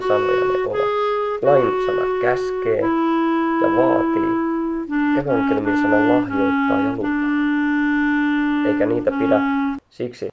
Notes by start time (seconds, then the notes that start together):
0.00 F#4
0.70 G#4
1.41 F#4
2.78 E4
4.87 D4
5.25 C#4
5.61 D4
6.26 C#4
7.00 D4
9.07 C#4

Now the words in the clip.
sanoja ne ovat. Lain sana käskee ja vaatii, evankeliumin sana lahjoittaa ja lupaa. Eikä niitä pidä siksi